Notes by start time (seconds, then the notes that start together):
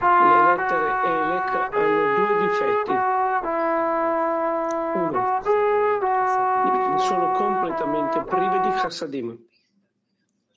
0.01 F4
0.57 F#4
1.72 G#4
2.87 F#4
3.43 E4
5.13 F#4
5.45 G#4
6.01 F#4
7.68 E4
8.31 F#4